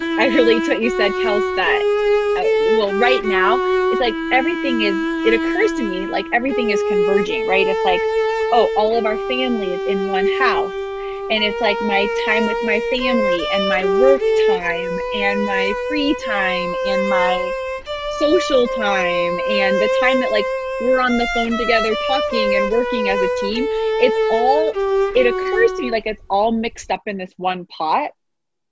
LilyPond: \new Staff \with { instrumentName = "violin" } { \time 4/4 \tempo 4 = 74 e'4 fis'4 gis'4 a'8 g'8 | fis'4 e'2. | gis'4 a'2 g'4~ | g'2 ais'2 |
c''8 d''8 g'8 a'8 b'2 | c''2 d''4 c''4~ | c''2 f''8 e''8 d''8 c''8 | b'4 a'4. g'8 fis'4 | }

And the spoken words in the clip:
I relate to what you said, Kels, that, uh, well, right now, it's like everything is, it occurs to me like everything is converging, right? It's like, oh, all of our family is in one house. And it's like my time with my family and my work time and my free time and my social time and the time that like we're on the phone together talking and working as a team. It's all, it occurs to me like it's all mixed up in this one pot